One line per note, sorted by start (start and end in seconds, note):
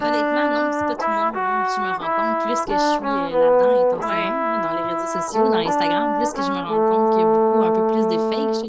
0.00 0.98 D4
1.00 1.33 E4
1.33 2.00 F#4
2.01 2.67 E4
2.69 3.01 D4
3.01 3.30 C#4
3.30 3.97 B3
4.01 5.32 E4
5.32 5.65 A3
5.67 6.33 D4
6.35 6.67 C#4
6.67 8.66 A3